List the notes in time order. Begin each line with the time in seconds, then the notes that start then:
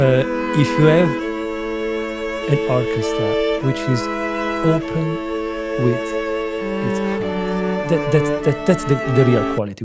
0.00 G#3 B3 E4 B4
1.19 A3 C#5
2.40 E4 A4
3.00 D5
3.60 G#3 B4 E5
4.79 A3 A4 C#5
6.60 G3
7.19 F#3 D4 D5
7.82 D3
8.39 A3 E5
9.01 C#4 G4